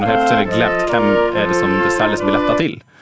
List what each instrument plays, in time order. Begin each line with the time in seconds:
0.00 bassoon A3, clarinet C4, oboe C5, flute F5
0.44 bassoon F3, clarinet F4, oboe A4, flute D#5
0.88 bassoon A#3, oboe A#4, flute D5
1.33 bassoon F3, oboe A4, flute C5
1.75 bassoon F4
1.97 bassoon D#4
2.17 bassoon D4, oboe B4, flute D5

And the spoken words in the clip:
den har fullstendig glemt hvem er det som det selges billetter til.